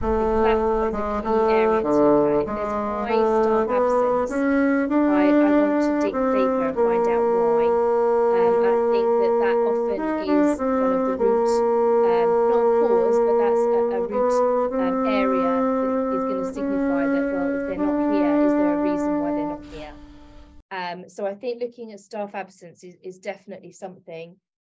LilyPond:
\new Staff \with { instrumentName = "bassoon" } { \time 4/4 \tempo 4 = 98 a4. gis8 a4 d4 | gis4 a4 b4 cis'4 | d'2 c'4 ais4~ | ais1~ |
ais16 dis'8 d'8 c'4 ais4.~ ais16~ | ais2. b4 | c'2. cis'4~ | cis'4 d'2. | }